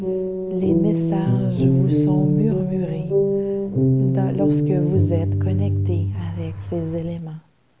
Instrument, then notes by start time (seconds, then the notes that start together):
tuba
0.00 F#3
0.65 E3
1.25 B2
1.57 C3
1.87 D3
2.48 F#3
3.09 G3
3.75 C3
4.36 D3
4.93 G2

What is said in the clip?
Les messages vous sont murmurés lorsque vous êtes connecté avec ces éléments.